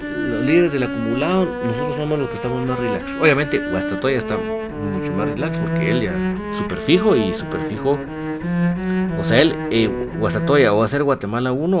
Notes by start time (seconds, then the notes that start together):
0.00 D4
0.65 C#4
1.33 B3
2.00 A#3
2.67 B3
3.00 C#4
3.35 D4
4.02 A3
4.70 D3
5.37 E3
6.05 F#3
6.36 G#3
6.72 A3
7.39 D#3
7.73 C#3
8.07 D#3
8.42 F3
8.76 F#3
9.09 E3
9.41 D#3
9.73 B2
10.12 E3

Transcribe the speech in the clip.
los líderes del acumulado, nosotros somos los que estamos más relax. Obviamente, Guastatoya está mucho más relax porque él ya súper fijo y súper fijo. O sea, él, eh, Guastatoya, va a ser Guatemala 1